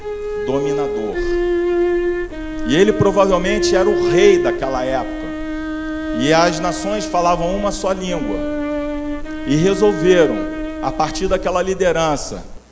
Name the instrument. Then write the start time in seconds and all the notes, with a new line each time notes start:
viola
0.00 G#4
1.12 F4
2.31 D#4
3.44 F4
4.59 D#4
8.07 D4
9.23 D#4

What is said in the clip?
dominador. E ele provavelmente era o rei daquela época. E as nações falavam uma só língua. E resolveram, a partir daquela liderança,